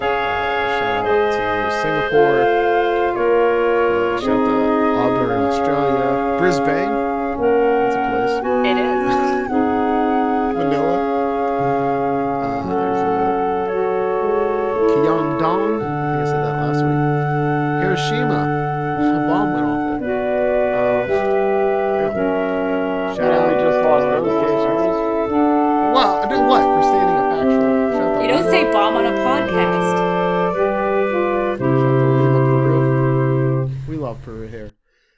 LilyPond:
<<
  \new Staff \with { instrumentName = "flute" } { \time 4/4 \tempo 4 = 57 f''4 dis''4 f''4 cis''4 | dis''4 f''2 fis''4 | gis''4 fis''4 f''2 | fis''4 cis''2 fis''4~ |
fis''2. d''4 | e''2 d''4 e''4 | fis''4 g''4 e''2 | d''2 c''2 | }
  \new Staff \with { instrumentName = "clarinet" } { \time 4/4 cis''4 c''2 ais'4 | gis'2. ais'4 | fis'4 gis'2. | a'1~ |
a'2. b'4~ | b'4 ais'4 b'4 a'4~ | a'4 g'2 c''4~ | c''4 b'4 g'2 | }
  \new Staff \with { instrumentName = "saxophone" } { \time 4/4 gis'2 f'2 | dis'4 cis'2. | b8 cis'8 dis'4 cis'2~ | cis'4 fis'4 e'4 d'4~ |
d'2. fis'4 | g'4 cis'4 fis'4 e'4 | d'2 c'8 d'8 e'4 | a'4 g'8 f'8 e'2 | }
  \new Staff \with { instrumentName = "tuba" } { \time 4/4 cis'4 gis4 a4 ais4 | c'4 cis'2 ais4 | b4 c'4 cis'4 cis4 | fis4. gis8 a4 d4~ |
d2 d'4 b4 | g4 fis4 b4 cis'4 | d'4 b4 c'8 b8 a8 g8 | f4 g4 c2 | }
>>